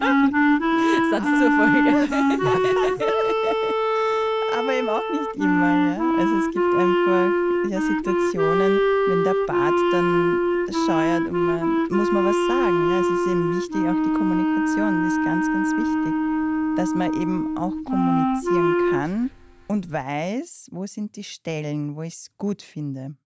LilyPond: \new Staff \with { instrumentName = "clarinet" } { \time 4/4 \tempo 4 = 101 cis'8 d'8 e'4 d'4. cis'8 | fis'4 a'2.~ | a'4 d'4 e'4 f'4~ | f'4 dis'8 f'8 g'2 |
f'2 e'4 f'8 e'8 | f'2. dis'4~ | dis'1~ | dis'2 c'4 f'4 | }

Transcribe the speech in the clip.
Satz zur Folge. Aber eben auch nicht immer, ja. Also es gibt einfach ja Situationen, wenn der Bart dann scheuert und man muss man was sagen. Ja, es ist eben wichtig, auch die Kommunikation, das ist ganz, ganz wichtig, dass man eben auch kommunizieren kann und weiß, wo sind die Stellen, wo ich es gut finde.